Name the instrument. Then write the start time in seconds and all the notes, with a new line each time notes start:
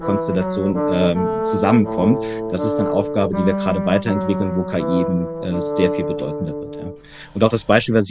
bassoon
0.00 E3
0.39 F#3
0.72 D3
1.13 A3
1.82 A2
2.55 D3
3.32 G3
4.04 F#3
4.76 E3
5.48 D3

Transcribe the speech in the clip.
Konstellation ähm, zusammenkommt, das ist dann Aufgabe, die wir gerade weiterentwickeln, wo KI eben äh, sehr viel bedeutender wird. Ja. Und auch das Beispiel, was